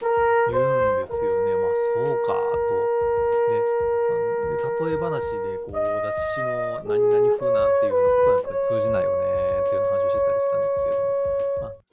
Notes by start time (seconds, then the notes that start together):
0.01 A#4
0.52 C5
1.09 A#4
5.73 D#5
6.84 G#4
7.38 C#5
7.90 B4
8.44 C#5